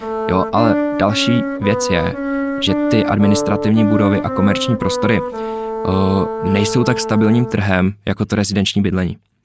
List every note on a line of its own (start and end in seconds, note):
0.00 0.52 A3
0.53 1.06 D4
1.06 1.60 C#4
1.61 2.11 B3
2.11 2.64 C#4
2.66 3.17 D4
3.17 3.70 D3
3.74 4.26 D4
4.26 4.78 C4
4.78 5.31 B3
5.31 7.57 A3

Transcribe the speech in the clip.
Jo, ale další věc je, že ty administrativní budovy a komerční prostory uh, nejsou tak stabilním trhem jako to rezidenční bydlení.